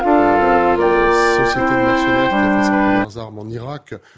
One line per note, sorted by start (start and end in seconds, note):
0.00 0.39 D4
0.00 1.53 F4
0.00 0.78 A4
0.00 0.76 F5
0.39 0.76 C4
0.76 1.52 A#3
0.76 1.54 D5
0.76 3.05 G5
1.53 2.29 C4
1.53 2.31 E4
1.53 2.71 C5
2.30 3.05 G3
2.30 3.05 D4
2.71 3.05 B4